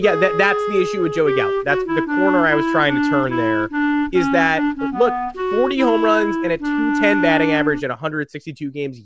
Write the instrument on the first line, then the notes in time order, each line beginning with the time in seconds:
clarinet
0.01 G#4
1.23 G4
1.65 F#4
1.85 E4
2.06 D4
2.47 E4
2.85 D4
3.27 E4
3.69 D4
4.10 C#4
4.53 D4
4.74 C#4
4.91 B3
5.34 F#4
5.75 E4
6.59 D4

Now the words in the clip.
That, that's the issue with Joey Gallo. That's the corner I was trying to turn there. Is that look 40 home runs and a 210 batting average at 162 games?